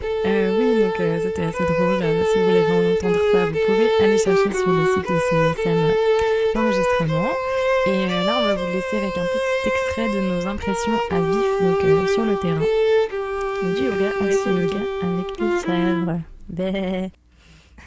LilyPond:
\new Staff \with { instrumentName = "violin" } { \time 4/4 \tempo 4 = 119 a'2. b'4 | a'2 gis'4 a'4~ | a'8 g'8 fis'4 b'4 a'4~ | a'4 b'4 c''2 |
d''4 c''2.~ | c''4 ais'4 g'2~ | g'4 a'4 g'2~ | g'2~ g'8 f'8 e'4 | }